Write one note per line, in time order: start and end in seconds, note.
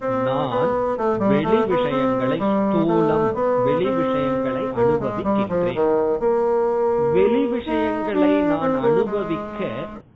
0.00 0.48 C4
0.50 0.97 B3
0.97 1.18 A3
1.18 1.42 G3
1.42 1.66 A3
1.69 1.89 B3
1.89 2.37 C4
2.39 2.86 G3
2.87 3.33 A3
3.33 3.81 B3
3.82 4.75 C4
4.75 4.99 A#3
4.99 5.23 G#3
5.23 5.47 G3
5.48 5.72 F3
5.74 6.19 D#3
6.19 7.62 A#3
7.66 8.13 D#4
8.13 8.60 D4
8.60 8.81 C4
8.81 9.05 A#3
9.05 10.00 G#3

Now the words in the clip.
நான் வெளி விஷயங்களை ஸ்தூலம் வெளி விஷயங்களை அனுபவிக்கின்றேன். வெளி விஷயங்களை நான் அனுபவிக்க